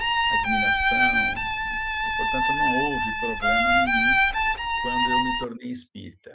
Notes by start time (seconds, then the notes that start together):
0.00 A#5
0.44 G5
1.35 A5
3.41 F5
3.86 G5
4.33 A5
4.57 A#5